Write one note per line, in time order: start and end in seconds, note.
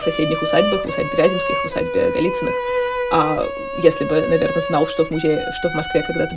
0.00 0.85 D5
0.88 1.70 C#5
1.70 3.39 B4
3.42 5.11 C#5
5.12 6.35 F#5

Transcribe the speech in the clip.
соседних усадьбах, в усадьбе Вяземских, в усадьбе Голицыных. А если бы, наверное, знал, что в музее, что в Москве когда-то